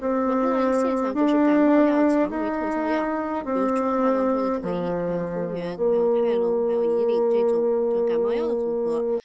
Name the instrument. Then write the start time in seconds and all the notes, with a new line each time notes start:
bassoon
0.00 C4
1.13 D4
2.29 D#4
3.44 C4
4.62 F3
5.76 A#3